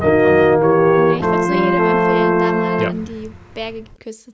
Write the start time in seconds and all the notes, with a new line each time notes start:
0.00 D#3 A#3 F#4 D#5
0.60 E3 G4 C#5
1.18 F3 A3 F4 C5
1.47 G3
1.75 A3